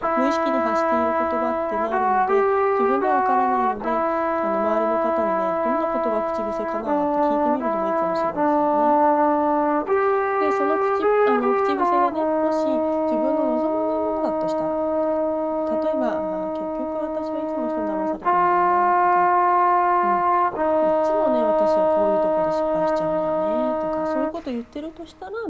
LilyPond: \new Staff \with { instrumentName = "trombone" } { \time 4/4 \tempo 4 = 79 e'2~ e'8 fis'8 g'4 | fis'4 e'2.~ | e'4 d'4 e'4 d'4~ | d'4 g'4. gis'8 g'8 f'8 |
dis'1~ | dis'1 | f'2. dis'4~ | dis'1 | }